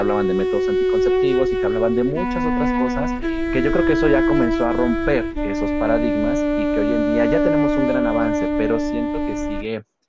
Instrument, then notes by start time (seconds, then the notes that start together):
viola
0.00 F#4
2.14 B3
3.22 E4
5.34 D4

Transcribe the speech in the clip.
hablaban de métodos anticonceptivos y te hablaban de muchas otras cosas, que yo creo que eso ya comenzó a romper esos paradigmas y que hoy en día ya tenemos un gran avance, pero siento que sigue